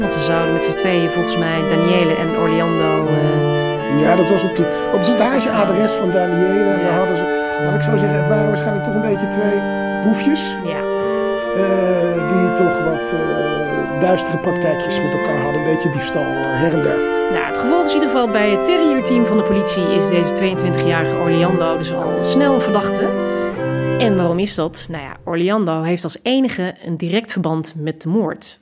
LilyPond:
<<
  \new Staff \with { instrumentName = "clarinet" } { \time 4/4 \tempo 4 = 79 c''4 d''4 e''2 | d''4 cis''4 d''4 e''4 | fis''1 | g''2 d''2 |
f''4 g''2 a''4~ | a''4 g''4 f''2 | e''4 d''2 c''4~ | c''4 d''2 c''4 | }
  \new Staff \with { instrumentName = "violin" } { \time 4/4 g'4. d''4. cis''4 | a'2~ a'8 gis'8 a'4~ | a'1 | ais'1 |
c''4 d''4 c''2~ | c''4. ais'8 a'4 g'4 | c''2 b'4 g'4~ | g'4 a'4 g'8 f'8 e'4 | }
  \new Staff \with { instrumentName = "horn" } { \time 4/4 e'4 f'4 ais'4 a'8 g'8 | f'4 e'4 d'4 cis'4 | d'1~ | d'2 g'4 f'4~ |
f'2 e'4 f'4~ | f'4 e'4 f'4 d'4 | g'4 a'4 g'8 f'8 e'4 | c'2 b4 g4 | }
  \new Staff \with { instrumentName = "double bass" } { \time 4/4 ais4. a8 g4 a4 | d4 a4 b4 a4 | d'2 d2 | g2~ g8 a8 ais4 |
a4 ais4 c'4 f8 g8 | a8 ais8 c'4 d'4 b4 | c'4 f4 g4 c4 | e4 f4 g4 c4 | }
>>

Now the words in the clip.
Want ze zouden met z'n tweeën volgens mij... Daniele en Orlando... Ja, dat was op de Op stageadres van Daniele. En Ja. daar hadden ze, laat ik zo zeggen, het waren waarschijnlijk toch een beetje twee boefjes. ja, eh, die toch wat eh, duistere praktijkjes met elkaar hadden. Een beetje diefstal eh, her en der. Nou, het gevolg is in ieder geval bij het terrierteam van de politie is deze 22-jarige Orlando dus al snel een verdachte. En waarom is dat? Nou ja, Orlando heeft als enige een direct verband met de moord.